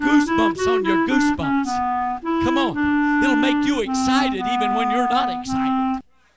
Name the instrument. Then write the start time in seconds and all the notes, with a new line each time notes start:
clarinet
0.00 D4
0.26 E4
0.55 F#4
0.82 E4
1.08 D4
1.39 C#4
1.64 B3
2.22 E4
2.72 D4
3.83 C4
4.36 B3
5.44 C4